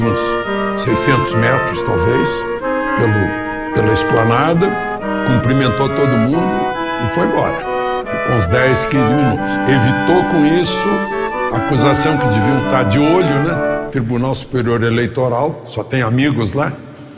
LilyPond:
<<
  \new Staff \with { instrumentName = "flute" } { \time 4/4 \tempo 4 = 138 d''4 dis''4 c''4 dis''4 | cis''2 c''4 ais'4~ | ais'2~ ais'8 gis'4 dis''8~ | dis''4. e''4 fis''4 gis''8~ |
gis''4. fis''4 e''4.~ | e''8 fis''4 g''2~ g''8~ | g''8 a''2 g''8 fis''4~ | fis''4 e''2 d''4 | }
  \new Staff \with { instrumentName = "oboe" } { \time 4/4 ais'2 c''4 a'4 | ais'2 gis'2~ | gis'8 g'2 gis'4 ais'8~ | ais'8 c''4 cis''4 b'4.~ |
b'4 cis''8 dis''4 d''4 cis''8~ | cis''8 d''8 c''8 b'2~ b'8~ | b'8 d''4 cis''8 d''8 e''8 a'4 | b'2 a'8 g'8 fis'4 | }
  \new Staff \with { instrumentName = "clarinet" } { \time 4/4 f'4 g'4 f'2~ | f'2 dis'2~ | dis'2 cis'8 b4 dis'8~ | dis'8 gis'2 fis'4 e'8~ |
e'4. fis'4 b'4 a'8~ | a'4. d'2~ d'8~ | d'8 a'4 g'8 fis'8 e'8 d'4~ | d'2 cis'4 a4 | }
  \new Staff \with { instrumentName = "bassoon" } { \time 4/4 ais4 g4 a4 f4 | ais2 c'8 cis'8 dis'4~ | dis'8 dis2 gis4 g8~ | g8 gis4 cis'4 dis'4 e'8~ |
e'8 e4 b4 gis4 a8~ | a8 d4 g2~ g8~ | g8 fis8 g8 a8 b8 cis'8 d'8 cis'8 | b8 a8 g4 a4 d4 | }
>>